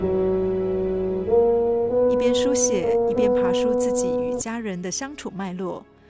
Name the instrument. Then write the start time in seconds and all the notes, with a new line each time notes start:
tuba
0.00 F#3
1.26 A#3
1.89 B3
2.82 A#3
3.15 B3